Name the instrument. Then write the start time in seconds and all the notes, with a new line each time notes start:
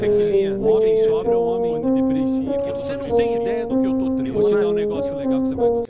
tuba
0.00 G#3
0.30 G3
0.61 A3
1.25 A#3
1.82 C4
2.46 C#4
3.09 A#3
3.69 C4
4.32 G#3
4.93 C#4
5.24 C4
5.58 A#3